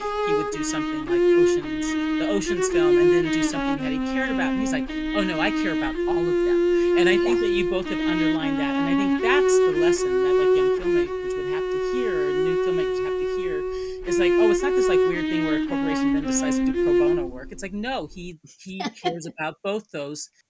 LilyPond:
\new Staff \with { instrumentName = "viola" } { \time 4/4 \tempo 4 = 111 gis'4 dis'4 f'4 dis'4~ | dis'8 f'16 fis'16 f'4 dis'8 cis'8 c'4~ | c'4 dis'2 f'4~ | f'2~ f'8 dis'4 cis'8~ |
cis'4 fis'4 f'8 fis'4. | f'8 fis'2.~ fis'8~ | fis'2 f'4 fis'4 | dis'4 cis'4 c'4 f'4 | }